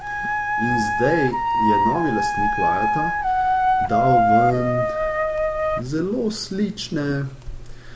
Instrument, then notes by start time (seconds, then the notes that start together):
flute
0.00 G#5
1.31 A#5
1.93 G#5
3.22 F#5
3.89 F5
4.51 D#5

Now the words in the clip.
in zdaj je novi lastnik Vajota dal ven zelo slične